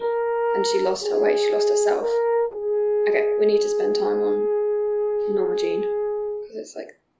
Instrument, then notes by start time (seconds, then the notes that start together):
horn
0.00 A#4
1.01 G#4
2.00 A#4
2.51 G#4